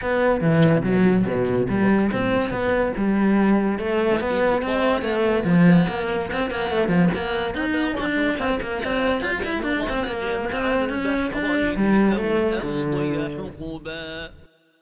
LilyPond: \new Staff \with { instrumentName = "cello" } { \time 4/4 \tempo 4 = 143 b4 e4 fis4 b,4 | g4 c'4 b4 g4~ | g4 a4 b4 c'4 | a4 f4 ais4 c'8 ais8 |
a8 f8 ais4 dis'4 d'4 | c'8 ais8 c'4 f'8 e'8 d'8 c'8 | ais4 c'4 cis'4 d'4 | g4 a4 d2 | }